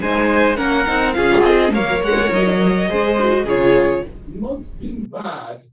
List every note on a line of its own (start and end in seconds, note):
0.00 0.57 G#3
0.00 0.56 D#4
0.00 0.57 C5
0.00 0.56 G#5
0.56 0.86 A#3
0.56 0.85 C#4
0.56 1.14 A#4
0.56 1.13 F#5
0.86 1.17 C4
0.86 1.14 D#4
1.13 1.42 C#4
1.13 1.72 F4
1.13 1.73 G#4
1.13 1.42 F5
1.42 1.71 C4
1.42 1.72 D#5
1.72 2.01 A#3
1.72 2.88 A#4
1.72 2.88 C#5
1.72 2.03 F5
2.02 2.30 G#3
2.02 2.32 F#5
2.31 2.89 F#3
2.31 3.48 D#5
2.88 3.44 G#3
2.88 3.17 G#4
2.88 3.44 C5
3.18 3.47 F#4
3.44 4.02 C#3
3.44 4.05 F4
3.44 4.02 G#4
3.44 4.06 C#5